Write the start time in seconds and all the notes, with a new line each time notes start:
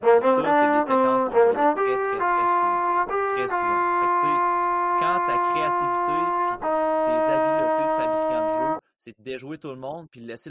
0.02 A#3
0.21 C4
0.44 D4
0.86 C4
1.32 A#3
1.54 D4
1.76 G4
2.19 F4
3.09 G4
3.50 F4
6.63 D#4